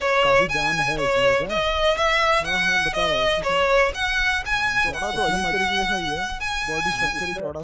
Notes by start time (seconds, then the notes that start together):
0.00 C#5
0.48 G#5
0.97 C#5
1.49 D#5
1.97 E5
2.44 F#5
2.93 D#5
3.43 C#5
3.94 F#5
4.45 G#5
4.93 F#5
6.40 G#5